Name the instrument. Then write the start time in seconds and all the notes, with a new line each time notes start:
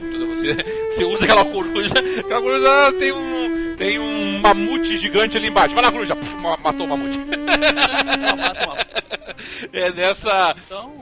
viola
0.00 E4
0.63 A4
1.24 D4
1.58 E4
1.87 F#4
2.21 G4
2.84 F#4
3.14 E4
3.79 D4
4.41 E4
5.03 D4
6.65 C#4
7.25 D4
7.89 C#4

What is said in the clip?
Entendeu? Você, você usa aquela coruja, aquela coruja tem um, tem um mamute gigante ali embaixo. Vai lá, coruja, Puf, matou o mamute. Não, mata é nessa então...